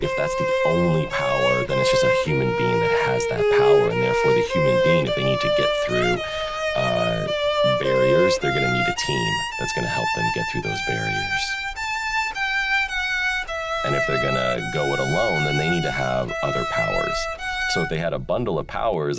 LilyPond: \new Staff \with { instrumentName = "violin" } { \time 4/4 \tempo 4 = 107 c''2 cis''4 c''4 | ais'2 gis'4 ais'4 | c''4 d''4. dis''16 f''16 dis''4~ | dis''4 d''4 c''4 f''4 |
ais''4 a''2 g''4~ | g''4 a''4 g''4 fis''4 | e''2 fis''2~ | fis''4 e''2 fis''4 | }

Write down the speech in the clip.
if that's the only power, then it's just a human being that has that power, and therefore the human being, if they need to get through uh, barriers, they're going to need a team that's going to help them get through those barriers. And if they're going to go it alone, then they need to have other powers. So if they had a bundle of powers,